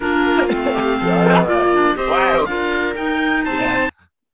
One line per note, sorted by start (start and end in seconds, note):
0.00 0.51 A#3
0.00 0.47 D4
0.00 0.73 F4
0.00 0.47 A#4
0.47 1.00 A3
0.47 1.47 C4
0.47 1.46 F5
0.73 0.98 G4
0.99 1.46 F3
0.99 1.46 A4
1.46 1.95 A#3
1.46 1.73 A#3
1.46 1.95 F4
1.46 1.96 D5
1.73 1.95 D4
1.95 2.45 C4
1.95 2.44 G4
1.95 2.46 C5
1.95 2.45 D#5
2.45 2.95 D4
2.45 2.95 F4
2.45 3.45 A#4
2.45 2.94 F5
2.95 3.89 D#4
2.95 3.45 D#4
2.95 3.44 G5
3.44 3.89 C4
3.44 3.89 C5
3.44 3.89 A5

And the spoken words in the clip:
the IRS. Wow. Yeah.